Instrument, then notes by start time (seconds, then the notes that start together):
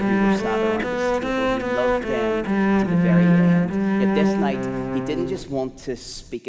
cello
0.00 G3
0.38 A3
0.83 B3
1.22 C4
1.60 B3
2.03 A3
2.46 G3
2.86 F3
3.69 G3
4.51 C3